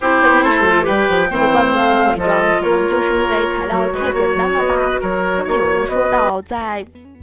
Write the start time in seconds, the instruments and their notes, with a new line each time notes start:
0.00 bassoon C4, clarinet E4, oboe G4, flute C5
0.23 bassoon B3
0.42 bassoon A3, oboe A4
0.67 clarinet F4
0.82 bassoon G3, clarinet G4, oboe B4, flute G5
1.08 bassoon F3
1.30 bassoon E3, clarinet C4, oboe C5
1.73 bassoon A3, flute F5
2.16 bassoon F3, clarinet F4, oboe A4, flute D#5
2.62 bassoon A#3, oboe A#4, flute C#5
3.69 bassoon F#3, clarinet F#4
3.93 bassoon G#3, oboe B4
4.13 bassoon A#3, oboe C#5
4.34 bassoon F#3
4.56 bassoon B3, flute D#5
4.78 oboe B4
5.00 bassoon F#3, oboe A#4, flute C#5
5.44 bassoon A#3, oboe C#5
5.87 bassoon B3, oboe B4, flute D#5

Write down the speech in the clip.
最开始那个灌木丛的伪装，可能就是因为材料太简单了吧？刚才有人说到，在